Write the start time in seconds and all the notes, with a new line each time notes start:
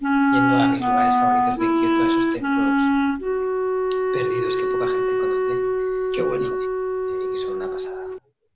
0.00 C#4
0.78 B3
1.56 E4
2.40 C#4
3.17 F#4